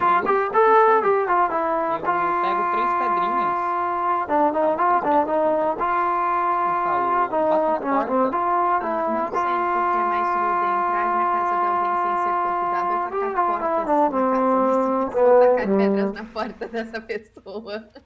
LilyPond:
\new Staff \with { instrumentName = "trombone" } { \time 4/4 \tempo 4 = 119 f'8 g'8 a'4 g'8 f'8 e'4 | f'1~ | f'8 d'8 dis'8 f'8 d'8 dis'4 f'8~ | f'2~ f'8 dis'4 cis'8 |
c'8 f'4 e'4 f'4.~ | f'1~ | f'2 g'8 f'8 e'8 d'8 | c'2 b4 g4 | }